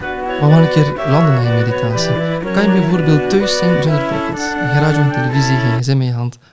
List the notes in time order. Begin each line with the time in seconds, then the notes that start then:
0.00 B3 D4 F#4 B4
0.23 E4 C#5
0.46 F#4 B4 D5
0.96 A#3 G4 C#5 E5
1.21 F#4
1.43 B3 B4 D5
1.69 C#5
1.90 E3 G4 D5
2.18 E4
2.42 F#3 C#4 A#4 C#5
2.66 D4
2.78 E4
2.91 B2 D4 F#4 B4
3.38 B3 F#4 B4 D5
3.86 C#4 E4 E5
4.10 A4
4.32 D4 F#5
5.08 G5
5.30 E4 A5
5.37 C#4